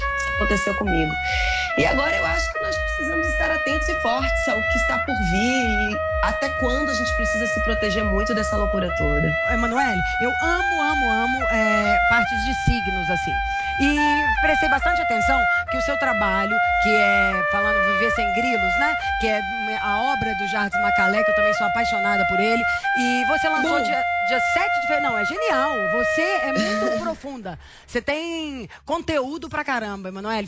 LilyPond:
\new Staff \with { instrumentName = "trumpet" } { \time 4/4 \tempo 4 = 71 cis''4 fis''4 e''4 dis''4~ | dis''4 e''4 fis''4 dis''4~ | dis''2~ dis''8 e''4 fis''8~ | fis''8 g''4 e''8 f''8 g''4.~ |
g''8 a''8 g''8 f''4 e''4 f''8~ | f''8 d''4 f''4 g''4.~ | g''8 f''8 dis''8 f''4. g''4 | f''2 dis''2 | }